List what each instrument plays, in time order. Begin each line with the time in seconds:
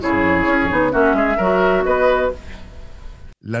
0.00 bassoon C#3, clarinet E4, oboe G#4, flute C#5
0.46 bassoon C#4
0.67 bassoon B3, clarinet D#4
0.90 bassoon A#3, clarinet C#4, oboe F#4, flute E5
1.13 bassoon G#3, oboe G#4
1.37 bassoon F#3, clarinet F#4, oboe A#4
1.84 bassoon B3, oboe B4, flute D#5